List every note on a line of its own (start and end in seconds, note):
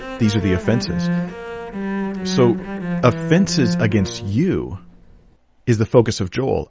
0.00 0.21 C4
0.21 0.41 A#3
0.41 0.63 A3
0.63 0.85 G3
0.87 1.28 F3
1.28 1.72 A#3
1.72 2.15 G3
2.15 2.59 F#3
2.64 2.81 G3
2.81 3.03 F3
3.03 3.46 E3
3.48 3.89 F3
3.89 4.33 A#2